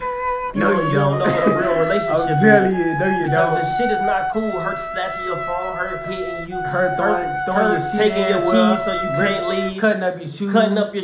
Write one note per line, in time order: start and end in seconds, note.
0.00 0.53 B4
0.55 1.09 C#5
1.09 1.61 D#5
1.61 2.15 E5
2.16 2.70 F#5
2.72 3.26 G#5
3.26 4.32 F#5
4.32 6.48 E5
6.49 8.08 F#5
8.08 9.70 E5